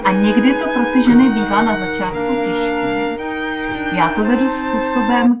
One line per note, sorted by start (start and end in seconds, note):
0.00 1.07 G#3
0.00 2.11 D#4
0.00 1.06 B4
0.00 1.06 G#5
1.06 2.12 D#3
1.06 4.22 A#4
1.06 2.11 F#5
2.12 3.16 A#3
2.12 3.17 D4
2.12 3.18 F5
3.16 3.69 D#4
3.16 5.27 D#4
3.16 4.23 G5
3.72 4.23 D4
4.22 5.27 C4
4.22 5.27 C5
4.22 5.27 A5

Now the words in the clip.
a někdy to pro ty ženy bývá na začátku těžký, já to vedu způsobem,